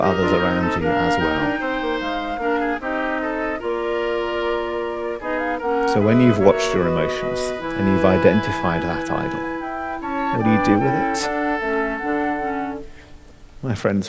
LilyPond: <<
  \new Staff \with { instrumentName = "flute" } { \time 4/4 \tempo 4 = 150 dis''2 f''4 g''4~ | g''4 f''2 dis''4~ | dis''4 d''2.~ | d''4 dis''8 f''8 fis''4 e''4~ |
e''4 dis''2 gis''4~ | gis''1 | g''4 a''4 g''2 | fis''4 e''4 fis''2 | }
  \new Staff \with { instrumentName = "oboe" } { \time 4/4 ais'4. a'8 ais'2 | c''2 ais'8 gis'8 g'4 | a'4 ais'2.~ | ais'4 gis'4 ais'4 b'4 |
cis''4 b'2.~ | b'1~ | b'4 cis''4 d''4 a'4~ | a'1 | }
  \new Staff \with { instrumentName = "clarinet" } { \time 4/4 g'8 f'8 dis'4 d'4 dis'4~ | dis'2 d'4 dis'4~ | dis'4 f'2.~ | f'4 dis'4 cis'4 gis'4 |
fis'2. e'4~ | e'1~ | e'2 d'4 e'4 | d'4 cis'4 d'4 cis'4 | }
  \new Staff \with { instrumentName = "bassoon" } { \time 4/4 dis'8 d'8 c'4 ais4 dis'8 d'8 | c'8 ais8 gis4 ais4 c'4~ | c'4 ais2.~ | ais4 b4 ais4 gis4 |
ais4 b4 b,4 e4~ | e1 | e'4 cis'4 b4 cis'4 | d'4 a4 d2 | }
>>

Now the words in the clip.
others around you as well. So, when you've watched your emotions, and you've identified that idol. What do you do with it? My friends,